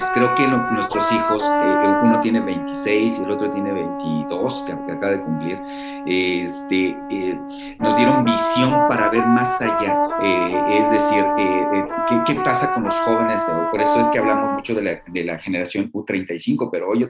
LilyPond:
\new Staff \with { instrumentName = "trombone" } { \time 4/4 \tempo 4 = 131 fis'2 e'4 d'4~ | d'4 cis'2.~ | cis'1~ | cis'1~ |
cis'4 d'4 e'4 d'8 e'8 | fis'4 e'8 d'8 e'4 d'4~ | d'2 e'4 fis'4 | e'2 d'4 cis'4 | }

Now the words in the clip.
Creo que nuestros hijos, uno tiene 26 y el otro tiene 22, que, acaba de cumplir, este, eh, nos dieron visión para ver más allá. es decir, ¿qué, pasa con los jóvenes de hoy? Por eso es que hablamos mucho de la, de la generación U35, pero hoy yo